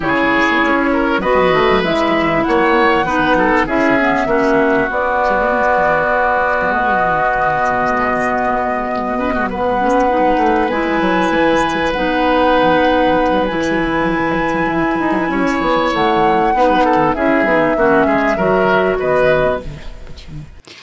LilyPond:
<<
  \new Staff \with { instrumentName = "flute" } { \time 4/4 \tempo 4 = 98 cis''2 dis''4 e''4 | fis''2 e''2 | d''2. dis''4~ | dis''2.~ dis''8 fis''8~ |
fis''4. gis''2 fis''8~ | fis''2 gis''2~ | gis''2 fis''2 | e''2. dis''4 | }
  \new Staff \with { instrumentName = "oboe" } { \time 4/4 gis'4. ais'8 b'2 | cis''4 b'8 a'8 gis'4 fis'4~ | fis'1~ | fis'2. b'16 fis'16 b'8~ |
b'1~ | b'1~ | b'4 cis''2 b'8 a'8 | gis'4 fis'8 gis'8 ais'4 b'4 | }
  \new Staff \with { instrumentName = "clarinet" } { \time 4/4 e'2 fis'4 e'4~ | e'4 dis'4 e'8 b8 cis'4 | b1~ | b1 |
cis'8 dis'4 e'2 dis'8~ | dis'2 e'2~ | e'2. dis'4 | e'8 dis'8 cis'4 fis'2 | }
  \new Staff \with { instrumentName = "bassoon" } { \time 4/4 cis4 cis'4 b8 a8 gis4 | ais4 b4 cis'4 ais4 | b2. b,4~ | b,2.~ b,8 b8~ |
b4 a8 gis8 fis8 e4 b8~ | b2 e2 | e'8 dis'8 cis'8 b8 a4 b4 | cis'8 b8 ais8 gis8 fis4 b4 | }
>>